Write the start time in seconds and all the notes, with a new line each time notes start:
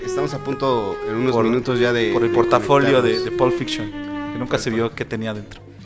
0.00 F#4
0.28 G#4
1.64 F#4
1.95 F4
2.62 F#4
3.28 F4
3.61 D#4
3.91 D4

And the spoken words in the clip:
estamos a punto en unos Por- minutos ya de... Por el de portafolio de, de Pulp Fiction, que nunca se vio qué tenía dentro.